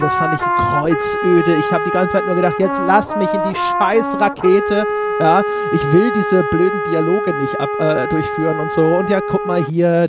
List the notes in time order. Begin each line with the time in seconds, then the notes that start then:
0.00 F#4
0.40 F4
0.90 G#4
2.62 C#4
3.09 D#4
3.53 F4
3.92 C#4
4.42 G#4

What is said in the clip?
Das fand ich kreuzöde. Ich habe die ganze Zeit nur gedacht, jetzt lass mich in die scheiß Rakete. Ja, ich will diese blöden Dialoge nicht ab, äh, durchführen und so. Und ja, guck mal hier,